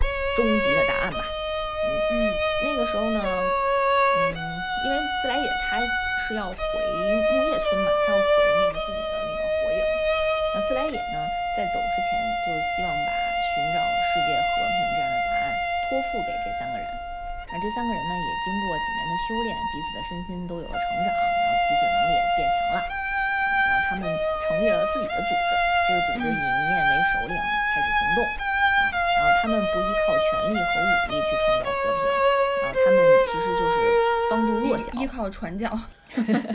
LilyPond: \new Staff \with { instrumentName = "violin" } { \time 4/4 \tempo 4 = 55 cis''4 dis''2 cis''4 | fis''2 dis''4 d''4 | dis''2 f''2~ | f''1 |
ais''2. f''4~ | f''4 g''4 dis''4 f''4 | g''4 gis''4 g''8 f''8 dis''4 | f''8 dis''8 cis''4 c''8 ais'4. | }